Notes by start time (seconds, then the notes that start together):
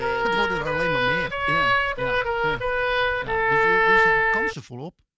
0.00 A#4
0.65 B4
1.30 C#5
1.97 B4
2.24 A#4
2.60 B4
3.27 A4